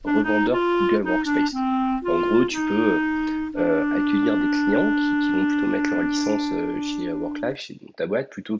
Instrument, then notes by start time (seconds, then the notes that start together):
clarinet
0.04 D4
0.23 D#4
0.50 F4
1.02 D#4
1.24 D4
1.51 C4
2.02 F4
2.50 D#4
3.53 D4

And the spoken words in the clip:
revendeur Google Workspace. En gros, tu peux accueillir des clients qui, vont plutôt mettre leur licence chez WorkLife, chez ta boîte, plutôt